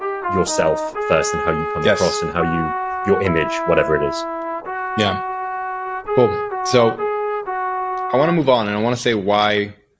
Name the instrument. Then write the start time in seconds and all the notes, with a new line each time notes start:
trombone
0.00 G4
0.23 F4
0.46 D#4
0.95 G#4
2.37 F#4
3.25 E4
4.65 F#4
6.06 G#4
6.50 F#4
6.98 G#4
7.45 F#4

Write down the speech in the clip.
yourself first and how you come yes. across and how you your image, whatever it is. Yeah. Cool. So I want to move on and I want to say why.